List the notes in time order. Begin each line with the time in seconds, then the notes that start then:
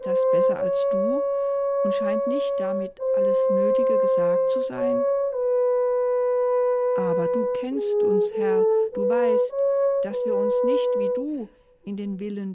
0.00 C5
0.56 C#5
2.98 C5
4.74 C#5
5.32 B4
7.71 G#4
8.31 A4
8.92 B4
9.49 C#5
10.10 B4